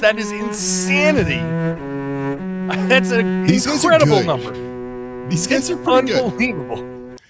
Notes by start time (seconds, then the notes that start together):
0.00 G#3
0.58 F#3
1.17 E3
1.77 C#3
2.38 F#3
3.56 B2